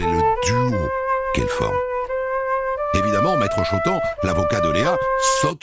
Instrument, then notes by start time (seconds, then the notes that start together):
flute
0.01 A4
0.35 B4
0.70 C5
1.37 B4
2.08 C5
2.77 D5
3.45 E5
4.17 D5
4.84 C5